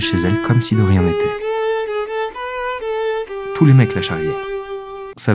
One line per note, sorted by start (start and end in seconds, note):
0.00 0.70 E4
0.72 0.95 F#4
0.97 1.40 G#4
1.40 1.86 A4
1.86 2.07 G#4
2.07 2.31 A4
2.34 2.80 B4
2.80 3.26 A4
3.27 5.13 G4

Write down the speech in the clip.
chez elle comme si de rien n'était. Tous les mecs la charriaient. Ça